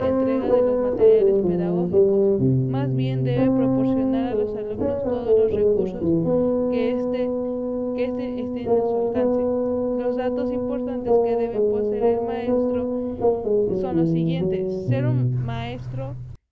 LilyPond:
\new Staff \with { instrumentName = "tuba" } { \time 4/4 \tempo 4 = 125 c'4 b4 a8 g8 f4 | g4 c2 c'4~ | c'4 gis4 cis'8 b8 a8 gis8 | fis8 e8 b2.~ |
b2 ais4 b4~ | b2. ais4 | gis4 ais4 b4. ais8 | gis8 fis8 e4 fis4 b,4 | }